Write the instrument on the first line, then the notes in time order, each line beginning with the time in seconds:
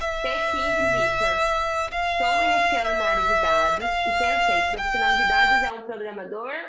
violin
0.00 E5
1.91 F5
2.84 E5
3.81 F5
4.77 G5